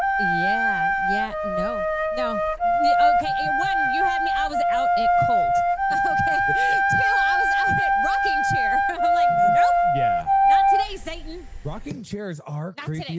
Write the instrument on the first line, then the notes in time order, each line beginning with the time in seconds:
flute
0.00 G5
1.29 D#5
2.59 F5
3.23 G5
4.51 F5
5.75 G5
8.95 F5
10.24 G5